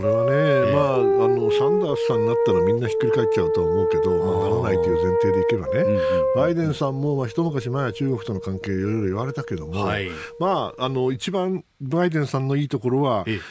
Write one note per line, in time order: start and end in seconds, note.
0.00 0.91 C#5
0.91 1.38 G4
1.38 1.85 G#4
1.88 2.82 A#4
2.83 4.66 A4
4.66 5.60 A#4
5.64 6.56 C5
6.56 11.22 A#4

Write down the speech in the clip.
それはね、えー、まあ、あのサンダースさんになったらみんなひっくり返っちゃうとは思うけど、まあ、ならないという前提でいけばね、うんうん、バイデンさんも、まあ、一昔前は中国との関係、いろいろ言われたけども、はい、まあ、あの一番バイデンさんのいいところは、